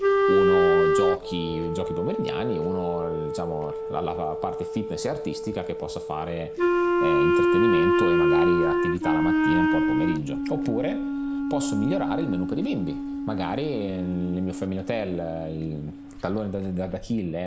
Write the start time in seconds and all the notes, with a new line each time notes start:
0.00 G4
1.16 A4
6.57 F4
9.01 D#4
10.19 C#4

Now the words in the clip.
uno giochi, giochi pomeridiani, uno diciamo, la, la parte fitness e artistica che possa fare eh, intrattenimento e magari attività la mattina e un po' al pomeriggio. Oppure posso migliorare il menu per i bimbi. Magari nel mio family hotel il tallone d'Achille